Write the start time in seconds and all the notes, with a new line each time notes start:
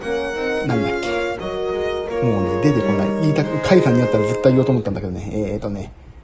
0.00 A#3 C#4 A#4 F#5
0.33 C4 D#4
0.68 C#4 F4 G#4 F5
1.01 A#3 C#5
1.37 F#3 F#4 A#4 D#5
1.72 G#3
2.08 A#3 F4 C#5
2.42 G#3
2.75 G3 D#4
3.42 G#3 G#4 C5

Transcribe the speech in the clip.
日、なんだっけ。もうね、出てこない。言いたく、カイさんになったら絶対言おうと思ったんだけどね。えーとね、